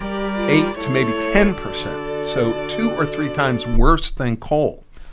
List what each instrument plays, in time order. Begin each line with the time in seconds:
0.00 cello G3, viola G4, violin A#4 D5
0.36 viola F4
0.74 cello A3, viola E4, violin A4 C#5
1.49 cello D3, viola F#4, violin D5